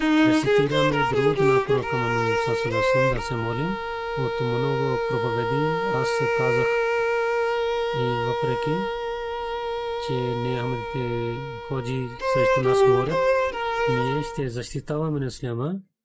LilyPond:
\new Staff \with { instrumentName = "violin" } { \time 4/4 \tempo 4 = 133 dis'4 gis'8 c''8 ais'8 gis'8 g'8. gis'16 | ais'2 c''4 ais'4~ | ais'1~ | ais'1~ |
ais'1~ | ais'1~ | ais'2. c''4 | g'4 c''4 ais'2 | }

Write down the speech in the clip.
рецитираме друг на пророка Мухаммад Салесалам да се молим от много проповеди. Аз казах и въпреки, че не Ахмедите ходжи срещу нас говорят, ние ще защитаваме на Исляма